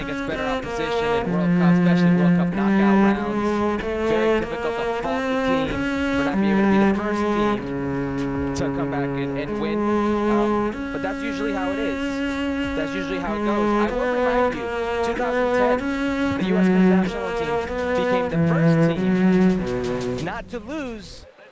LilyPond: \new Staff \with { instrumentName = "cello" } { \time 4/4 \tempo 4 = 95 cis'8 c'8 ais4 f2 | g4 gis4 a4 ais4 | c'4 cis'4 g4 gis4 | cis2. gis4~ |
gis4 cis'2.~ | cis'4 gis4 b4 ais4 | b4 cis'4 fis4 ais4 | b4 e4 fis4 b,4 | }